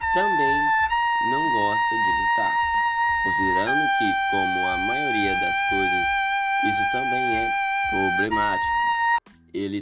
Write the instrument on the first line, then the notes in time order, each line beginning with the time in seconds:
trumpet
0.00 A5
0.89 A#5
3.65 G5
8.30 A#5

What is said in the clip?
também não gosta de lutar, considerando que, como a maioria das coisas, isso também é problemático. Ele